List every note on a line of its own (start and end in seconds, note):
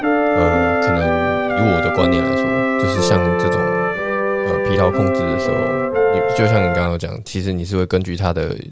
0.00 0.49 D4
0.00 1.01 A4
0.00 1.97 D5
0.00 1.00 F5
0.52 1.01 C4
1.00 1.98 B3
1.00 2.96 G4
1.00 1.49 G5
1.49 1.97 F5
1.97 2.94 C4
1.97 3.93 C5
1.97 2.94 E5
2.94 3.92 F3
2.94 3.94 A4
2.94 4.91 D5
3.94 4.92 G3
3.94 5.91 G4
3.94 4.92 B4
4.92 5.42 C4
4.92 6.86 C5
4.92 5.91 E5
5.42 5.92 B3
5.91 6.86 A3
5.91 6.86 A4
5.91 6.86 F5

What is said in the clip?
呃，可能以我的观念来说，就是像这种呃疲劳控制的时候，你就像你刚刚讲，其实你是会根据他的，